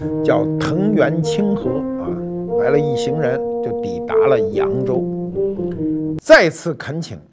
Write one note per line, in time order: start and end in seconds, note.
0.00 1.22 D#3
1.22 1.63 A#3
1.64 2.05 C4
2.06 2.47 F3
2.47 4.09 A#3
4.09 4.51 A3
4.53 4.91 G3
4.91 5.32 F3
5.34 5.55 G3
5.57 5.75 F3
5.75 6.16 D#3